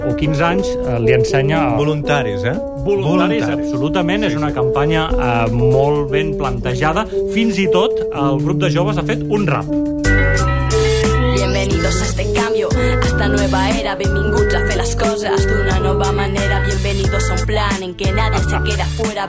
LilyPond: \new Staff \with { instrumentName = "tuba" } { \time 4/4 \tempo 4 = 118 d'8 cis'8 b4 a8 g8 d'4 | b4 cis'4 d'2~ | d'4 a4 b4 a4 | g4 fis4 g4 a4 |
d2. d'4 | cis'4 a4 b4 e8 fis8 | gis8 a8 b4 c'4 cis'4 | gis4 ais8 gis8 g4 gis4 | }